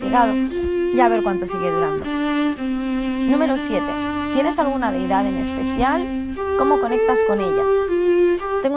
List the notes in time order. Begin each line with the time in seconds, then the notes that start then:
0.00 C4
0.50 F4
1.48 G4
2.04 D4
2.57 C4
3.55 D4
4.57 C4
6.36 G4
6.88 A4
7.38 G4
7.88 F4
8.39 G4